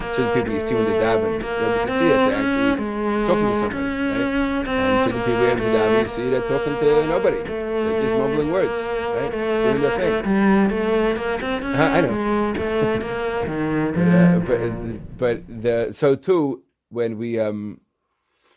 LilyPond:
\new Staff \with { instrumentName = "cello" } { \time 4/4 \tempo 4 = 129 ais4 a2 ais4 | c'4 cis'4 gis2 | cis'2 c'4 ais4 | a4 ais2. |
a2 ais2 | a4 ais8 a8 g4 a4 | ais8 c'8 cis'4 gis4 a4 | ais4 dis4 f4 ais,4 | }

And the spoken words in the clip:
Certain people you see when they daven, you're able to see that they're actually talking to somebody, right? And certain people you're able to daven, you see that talking to nobody. They're just mumbling words, right? Doing their thing. That's not, that's not uh, I know. but, uh, but, but the, so too, when we um